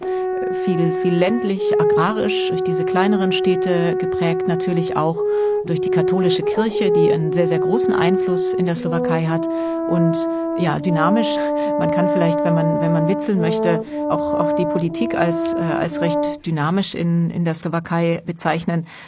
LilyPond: \new Staff \with { instrumentName = "horn" } { \time 4/4 \tempo 4 = 117 fis'2. gis'4 | fis'1~ | fis'2 gis'4 fis'4~ | fis'8 gis'16 a'16 gis'4 fis'2~ |
fis'4 b4 e'2~ | e'4 d'2.~ | d'2 a4 d'4~ | d'4 e'2 d'4 | }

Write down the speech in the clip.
viel, viel ländlich, agrarisch, durch diese kleineren Städte geprägt, natürlich auch durch die katholische Kirche, die einen sehr, sehr großen Einfluss in der Slowakei hat und ja, dynamisch. Man kann vielleicht, wenn man, wenn man witzeln möchte, auch, auch die Politik als, äh, als recht dynamisch in, in der Slowakei bezeichnen.